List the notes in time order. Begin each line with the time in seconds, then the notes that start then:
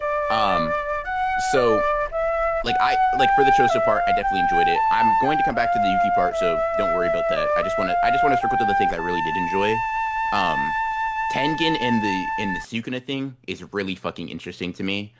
0.00 D5
1.04 F#5
1.55 D5
2.11 E5
2.65 F#5
3.17 G5
3.69 E5
3.94 F5
4.22 G5
4.74 A5
5.25 G5
5.53 F5
6.31 E5
7.35 D5
7.62 E5
7.87 F5
8.40 G5
8.96 A5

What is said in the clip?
Um, so like I like for the Choso part, I definitely enjoyed it. I'm going to come back to the Yuki part, so don't worry about that. I just want to I just want to circle to the things I really did enjoy. Um, Tengen in the in the Sukuna thing is really fucking interesting to me.